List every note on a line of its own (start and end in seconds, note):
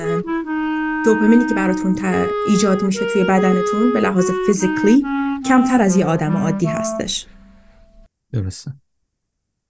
0.00 0.21 G#4
0.23 0.43 E4
0.43 2.07 D#4
2.07 2.90 G#4
2.93 3.33 A#4
3.33 4.13 G#4
4.13 4.55 F#4
4.56 4.98 D#4
4.99 5.40 C#4
5.40 5.81 C4
5.82 6.23 F3
6.23 6.61 G3
6.61 7.03 A3